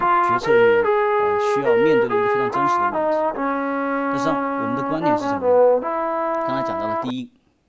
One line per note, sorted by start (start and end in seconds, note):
0.00 0.41 F4
0.44 0.84 A#4
0.84 1.65 G#4
1.65 2.06 A#4
2.09 2.51 G#4
2.52 2.92 F4
2.92 3.34 D#4
3.34 5.00 C#4
5.00 5.20 D4
5.20 5.40 C#4
5.40 5.81 B3
5.81 7.06 E4